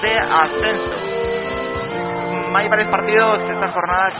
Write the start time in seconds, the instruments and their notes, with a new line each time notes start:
0.00 tuba A#3, trombone D4, trumpet D5
0.06 horn F4
0.49 tuba A3, trombone C4
0.97 tuba G3, trombone A#3, horn A#4, trumpet E5
1.41 trombone C4
1.88 tuba F3, trombone D4, trumpet F5
2.80 trombone C4, horn A4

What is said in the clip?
de ascenso. Hay varios partidos esta jornada